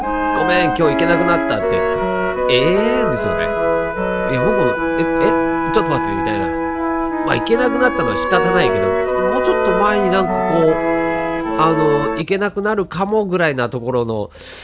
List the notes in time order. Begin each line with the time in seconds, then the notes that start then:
0.00 G#3 D#4 C5 G#5
0.38 F#5
0.76 C#4 E4 G#4 E5
1.57 A#3 F#4 C#5
1.96 F#3 A#4
2.33 B3 B4 D#5
2.74 A3
3.14 G#3 G#4 E5
3.54 E3
3.92 F#3 A4 D#5
4.32 B3 F#4
4.73 E3 E4 G#5
6.72 E4
7.10 D#4
7.51 C#4 C#5
7.91 B3
8.27 A#3 F#4 F#5
8.67 E5
9.05 B3 B4 D#5
9.43 A3
9.85 G#3 B3 E5
10.26 F#3 A4
10.64 E3 E4 G#4
11.44 A3 A4 C#5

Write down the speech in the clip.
ごめん今日行けなくなったってええー、ですよねいや僕ええちょっと待ってみたいな。まあ行けなくなったのは仕方ないけどもうちょっと前になんかこうあの行けなくなるかもぐらいなところの